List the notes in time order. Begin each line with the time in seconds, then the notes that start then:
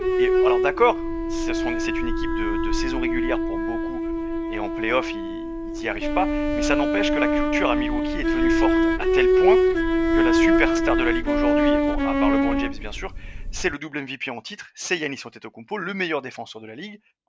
0.00 F#4
0.75 E4
5.99 D4
8.23 E4
9.01 F#4
9.74 E4
11.25 D4
11.97 C#4